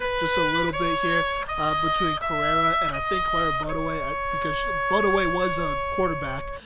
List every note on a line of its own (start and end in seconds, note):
0.00 0.72 B4
0.72 1.45 C#5
1.47 2.20 D#5
2.21 2.92 E5
2.92 3.65 D#5
3.68 6.60 C#5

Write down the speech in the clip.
just a little bit here uh, between Carrera and I think Clara Bodaway because Bodaway was a quarterback